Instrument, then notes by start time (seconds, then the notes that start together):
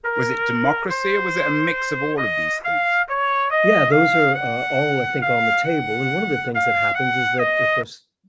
trumpet
0.03 A#4
0.89 C5
2.16 D#5
2.64 F5
3.08 C#5
3.50 D#5
3.91 F5
4.35 F#5
5.21 F5
5.64 F#5
6.54 F5
6.95 F#5
7.39 D#5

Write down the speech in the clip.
Was it democracy? Or was it a mix of all of these things? Yeah, those are uh, all, I think, on the table. And one of the things that happens is that, of course,